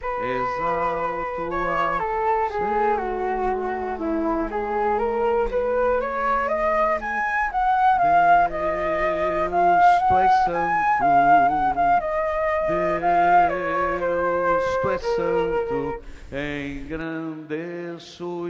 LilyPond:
\new Staff \with { instrumentName = "flute" } { \time 4/4 \tempo 4 = 120 b'2. cis''4 | a'4 gis'4 fis'2 | e'4 gis'4 ais'4 b'4 | cis''4 dis''4 gis''4 fis''4 |
f''4 dis''2 f''4 | fis''4 gis''4 f''4 fis''8 f''8 | dis''2 f''4 cis''4 | c''2 ais'2 | }